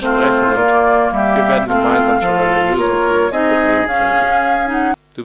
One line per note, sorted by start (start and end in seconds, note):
0.00 0.55 A3
0.00 0.55 C4
0.00 1.13 F4
0.00 0.56 C5
0.55 1.10 A#3
0.55 1.67 A#3
0.55 1.11 D5
1.11 1.66 G3
1.11 1.67 G4
1.11 1.67 E5
1.67 2.21 A3
1.67 2.22 C4
1.67 2.21 F4
1.67 2.78 F5
2.21 2.76 F3
2.21 3.31 F4
2.21 2.76 A4
2.77 3.30 A#3
2.77 3.31 A#4
2.77 3.31 C#5
3.30 3.85 C4
3.30 3.86 D#4
3.30 4.94 G#4
3.30 3.86 D#5
3.86 4.94 C#4
3.86 4.66 C#4
3.86 4.69 F5
4.66 4.93 D#4
4.66 4.94 F#5